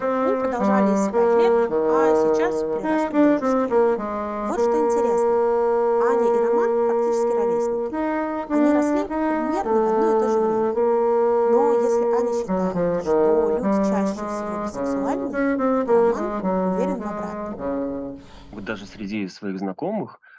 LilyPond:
\new Staff \with { instrumentName = "bassoon" } { \time 4/4 \tempo 4 = 106 c'4 g4 ais4 dis4~ | dis4 dis'8 d'8 c'8 ais8 gis4 | ais1~ | ais2 dis'4 d'4 |
dis'4 a2 ais4~ | ais2 fis8 f8 dis4 | g4 gis4 cis4 cis'8 c'8 | ais8 gis8 fis4 gis4 cis4 | }